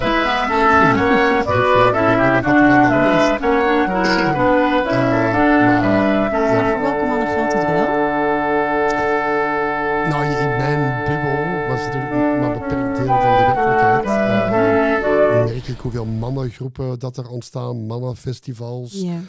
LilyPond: <<
  \new Staff \with { instrumentName = "flute" } { \time 4/4 \tempo 4 = 124 e''2 fis''4 d''4 | e''4 fis''4 e''4 fis''4~ | fis''2 e''4 fis''4 | e''2 fis''2~ |
fis''1~ | fis''1~ | fis''2. g''4 | fis''4 e''2 d''4 | }
  \new Staff \with { instrumentName = "oboe" } { \time 4/4 b'4 a'4 cis''4 b'4 | a'8 g'8 fis'4 b'4 cis''4 | ais'4 b'4. a'4. | b'4 a'2.~ |
a'1~ | a'1~ | a'2. b'4 | fis'4 b'4 a'2 | }
  \new Staff \with { instrumentName = "clarinet" } { \time 4/4 e'8 b8 cis'2 fis'4 | e'4 d'2 cis'8 d'8 | e'4 d'4 e'4 d'4~ | d'4 cis'4 d'2~ |
d'1~ | d'1~ | d'1~ | d'2 cis'4 fis'4 | }
  \new Staff \with { instrumentName = "bassoon" } { \time 4/4 gis4 a4 ais4 b4 | cis'4 d'4 gis4 ais4 | fis4 b4 cis'4 d'4 | g4 a4 d2~ |
d1~ | d1~ | d4 d'4 cis'4 b4 | a4 g4 a4 d4 | }
>>